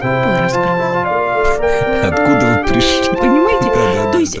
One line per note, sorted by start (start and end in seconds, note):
0.00 0.53 C3
0.00 0.51 E4
0.00 1.04 C5
0.00 0.53 G5
0.51 1.06 F3
0.51 0.77 F4
0.51 1.05 A5
0.78 0.91 E4
0.93 1.57 F4
1.04 1.33 A#3
1.04 2.62 D5
1.04 1.57 F5
1.33 1.58 A3
1.57 1.84 A#3
1.57 2.10 A#4
1.57 2.11 G5
1.86 2.12 C4
2.11 2.66 D4
2.11 2.62 A4
2.11 2.63 F5
2.62 3.18 E4
2.62 3.14 G4
2.62 4.20 C5
2.62 3.15 G5
3.15 3.95 F4
3.15 3.66 F4
3.15 4.20 A5
3.66 4.19 A3
3.95 4.20 E4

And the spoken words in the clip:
купол раскрылся? да. Откуда вы пришли? Понимаете? Да, да, То да, есть